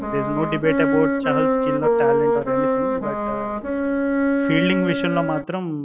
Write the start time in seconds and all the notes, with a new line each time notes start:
0.00 G#3
0.62 C#4
1.22 C4
1.80 A#3
2.45 C4
3.00 G#3
3.62 C#4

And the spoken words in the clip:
There is no debate about Chahal skill or talent or anything. But fielding విషయంలో మాత్రం